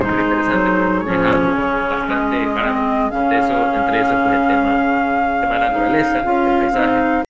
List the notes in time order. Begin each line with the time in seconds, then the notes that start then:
0.00 G#3 D#4 G#4 C5
0.52 F#3
1.00 C#4 C#5
1.07 F3
1.55 C#3
2.07 G#3 D#5
2.61 C4
3.10 C#3 C#4 F5
5.70 D#4
6.23 C#4 F4
6.71 C4 D#4